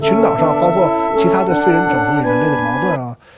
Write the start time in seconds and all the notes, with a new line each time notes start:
0.00 A3 C#4 A4 E5
0.35 B3 D4
0.72 C#4 E4
1.11 A3 C#4
1.48 D4 F#5
1.86 C#4
2.22 B3 B4 G#5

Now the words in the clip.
群岛上，包括其他的非人种族与人类的矛盾啊，